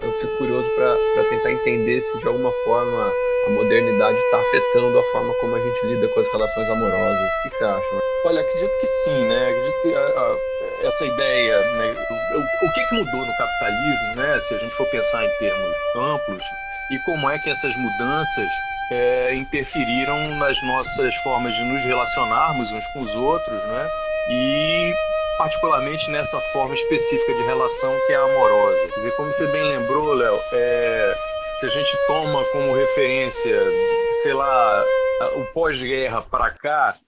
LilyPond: \new Staff \with { instrumentName = "violin" } { \time 4/4 \tempo 4 = 54 a'2 b'2~ | b'4.~ b'16 e''4 c''4~ c''16~ | c''4.~ c''16 d''4 e''4 f''16~ | f''8. d''2 g''4~ g''16~ |
g''4.~ g''16 f''8 g''16 gis''16 f''4~ f''16~ | f''8. dis''2.~ dis''16 | ais'4 c''4 cis''4 dis''4~ | dis''8 cis''8 c''4 ais'4 c''4 | }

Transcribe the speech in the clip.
eu fico curioso para tentar entender se, de alguma forma, a modernidade está afetando a forma como a gente lida com as relações amorosas. O que, que você acha? Olha, acredito que sim, né? Acredito que a, a, essa ideia, né? o, o que, que mudou no capitalismo, né? Se a gente for pensar em termos amplos, e como é que essas mudanças é, interferiram nas nossas formas de nos relacionarmos uns com os outros, né? E particularmente nessa forma específica de relação que é a amorosa. Quer dizer, como você bem lembrou, Léo, é, se a gente toma como referência, sei lá, o pós-guerra para cá,